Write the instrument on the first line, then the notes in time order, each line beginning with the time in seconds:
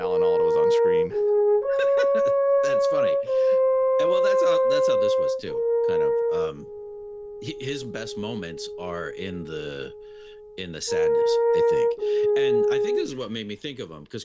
horn
0.00 A#4
1.11 G#4
1.62 C#5
3.26 C5
5.47 A#4
6.54 G#4
10.87 A#4
11.98 G#4